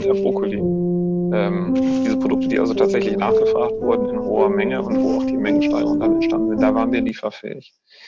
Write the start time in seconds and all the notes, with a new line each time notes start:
0.00 G3
0.59 F3
1.66 C4
2.74 G3
3.25 A3
3.81 B3
4.34 G3
4.90 C4
5.45 D4
6.01 E4
6.57 C4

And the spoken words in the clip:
der Brokkoli, ähm, diese Produkte, die also tatsächlich nachgefragt wurden in hoher Menge und wo auch die Mengensteigerungen dann entstanden sind, da waren wir lieferfähig.